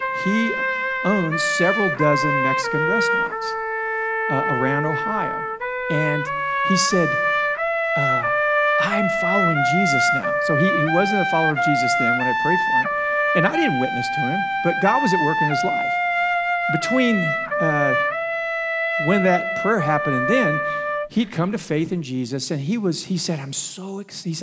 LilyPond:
\new Staff \with { instrumentName = "trumpet" } { \time 4/4 \tempo 4 = 91 c''2 d''4 c''4 | ais'4 a'2.~ | a'8 b'4 cis''4 d''4 e''8~ | e''8 d''4 e''4 f''4 d''8~ |
d''8 g''4 f''4 a''4 d''8~ | d''8 g''2 a''4 f''8~ | f''4. e''4 d''4 e''8~ | e''2 d''2 | }